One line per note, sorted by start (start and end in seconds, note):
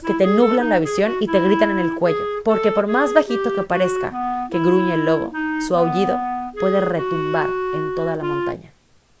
0.02 0.22 E4
0.22 0.41 G#4
0.41 0.59 A4
0.59 0.79 D#4
0.82 1.02 G#4
1.03 1.24 F#4
1.24 2.01 E4
2.01 2.42 G#4
2.46 2.84 A4
2.84 3.25 G#4
3.26 3.67 G4
3.69 4.09 F#4
4.09 4.49 B3
4.49 5.29 E4
5.29 5.70 D#4
5.73 6.53 B3
6.53 6.94 G#4
6.95 8.17 F#4
8.19 8.55 F4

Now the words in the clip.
que te nublan la visión y te gritan en el cuello, porque por más bajito que parezca que gruñe el lobo, su aullido puede retumbar en toda la montaña